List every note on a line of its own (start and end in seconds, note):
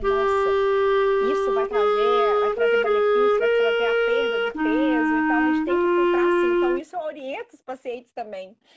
0.02 1.70 G4
1.70 2.55 G#4
2.56 2.84 A#4
2.84 3.39 G#4
3.39 4.52 A#4
4.54 5.66 D#4
5.66 6.79 F4